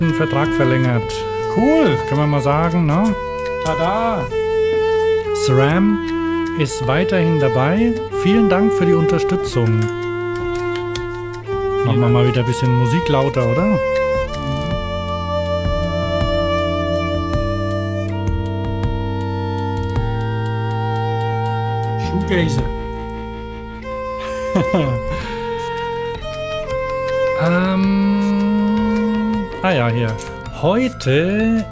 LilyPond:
\new Staff \with { instrumentName = "violin" } { \time 4/4 \tempo 4 = 63 e'4 a'2 b'4~ | b'8 a'4 gis'8 e'4 a'4~ | a'8 g'4. f'2 | g'8 gis'8 ais'4 c''4 d''4~ |
d''2. ais'4~ | ais'1~ | ais'4 c''4. ais'4 dis''8 | c''4 ais'2. | }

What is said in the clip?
einen Vertrag verlängert. Cool. Können wir mal sagen, ne? Tada. SRAM ist weiterhin dabei. Vielen Dank für die Unterstützung. Machen wir mal wieder ein bisschen Musik lauter, oder? Shoegaze. Ähm, ah ja, hier. Heute